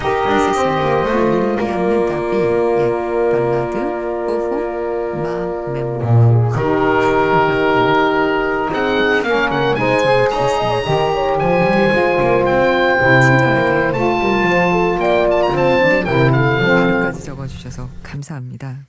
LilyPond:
<<
  \new Staff \with { instrumentName = "oboe" } { \time 4/4 \tempo 4 = 112 dis''2. d''4~ | d''1~ | d''1~ | d''16 ais'2.~ ais'8.~ |
ais'16 fis''4 f''8 fis''8 gis''4 ais''8.~ | ais''4~ ais''16 gis''2 g''8.~ | g''2 a''2 | g''8 a''16 ais''16 a''4 g''8 f''4. | }
  \new Staff \with { instrumentName = "horn" } { \time 4/4 ais'4 c''2 ais'4~ | ais'1~ | ais'2.~ ais'8. gis'16~ | gis'16 g'2.~ g'8.~ |
g'16 gis'4 ais'4 c''4 cis''8 dis''16 | cis''16 dis''8 cis''8 c''2~ c''8.~ | c''2~ c''8 ais'8 c''8 a'8 | d''4 c''4 ais'8 a'4. | }
  \new Staff \with { instrumentName = "saxophone" } { \time 4/4 g'2 f'2~ | f'1~ | f'1~ | f'16 dis'2.~ dis'8.~ |
dis'4~ dis'16 cis'4 dis'8 gis'4~ gis'16~ | gis'16 g'2 f'4.~ f'16~ | f'16 e'4.~ e'16 f'2~ | f'4. d'8 e'4 c'4 | }
  \new Staff \with { instrumentName = "double bass" } { \time 4/4 dis'8 d'8 c'8 ais8 a4 ais4~ | ais1~ | ais2.~ ais16 ais,8.~ | ais,16 dis2.~ dis8.~ |
dis16 c'4 ais4 gis4 dis'8.~ | dis'16 dis4 f8 g8 gis8 ais8 c'8.~ | c'16 c4 ais8. a8 g8 f4 | ais4 c'4 c4 f4 | }
>>